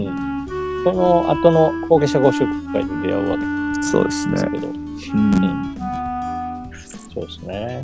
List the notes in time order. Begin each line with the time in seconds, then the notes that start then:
0.00 C#4
0.46 F#4
0.94 E4
1.91 D4
2.62 C#4
2.86 D4
5.04 C#4
5.75 B3